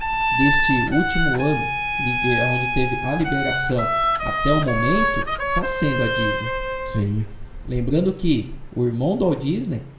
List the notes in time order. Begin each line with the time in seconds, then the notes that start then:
0.00 A5
0.91 F#5
1.38 G#5
3.24 F#5
3.77 E5
4.19 D#5
4.66 C#5
5.26 D#5
5.38 C#5
5.61 C5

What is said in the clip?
deste último ano, de, onde teve a liberação até o momento, está sendo a Disney. Sim. Lembrando que o irmão do Walt Disney